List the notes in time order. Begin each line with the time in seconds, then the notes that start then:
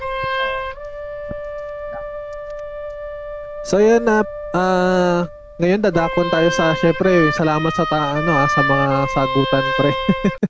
0.00 C5
0.74 D5
5.93 C5
7.02 D5
7.42 D#5
8.14 D5
8.89 C5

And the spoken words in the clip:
Oo. So, yan na, ah ngayon dadakon tayo sa, syempre, salamat sa ta, ano, ah, sa mga sagutan, pre.